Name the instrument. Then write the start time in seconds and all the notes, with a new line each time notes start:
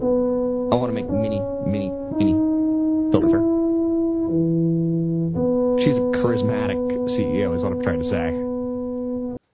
tuba
0.00 B3
1.08 C#4
2.11 D#4
3.20 E4
4.28 E3
5.35 B3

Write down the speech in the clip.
I want to make mini, mini, mini build with her. She's a charismatic CEO, is what I'm trying to say.